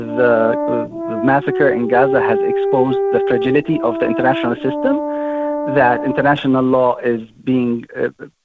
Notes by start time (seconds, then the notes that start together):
0.00 D4
0.90 E4
1.36 F#4
1.81 G4
3.63 E4
4.55 D4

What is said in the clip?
the, the massacre in Gaza has exposed the fragility of the international system. That international law is being uh,